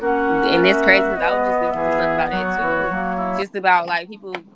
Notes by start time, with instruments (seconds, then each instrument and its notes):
0.00 bassoon A#3, clarinet C#4, oboe F#4, flute F#5
0.61 flute E5
1.15 clarinet B3, bassoon B3, flute D#5
1.70 bassoon E3, oboe G#4, flute E5
2.30 bassoon F#3, oboe F#4, flute C#5
2.60 bassoon E3
2.89 bassoon F#3, clarinet A#3
3.16 oboe E4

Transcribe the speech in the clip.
And it's crazy because I was just listening to something about that too. Just about like people